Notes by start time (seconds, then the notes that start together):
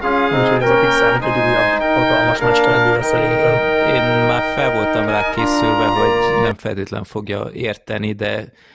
0.00 C#4 F4 G#4 F5
0.31 C4 D#4
0.60 A#3 C#4 A#4 G5
1.20 G#3 D#4 C5 G#5
1.80 D#4 A#4 G5
2.38 A#3 D4 F5
2.99 D#3 D#4 G5
4.78 D#4
5.07 G#5
5.36 D4 F4 A#5
5.95 A#3 D5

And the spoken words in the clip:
Úgyhogy ez a Pixarnak egy újabb hatalmas mesterműve hát szerintem. Én, én már fel voltam rá készülve, hogy nem feltétlen fogja érteni, de